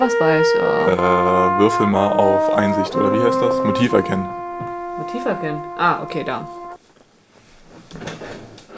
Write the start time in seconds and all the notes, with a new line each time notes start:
0.00 A#4
0.96 F4
1.92 D#4
2.90 C4
3.87 F4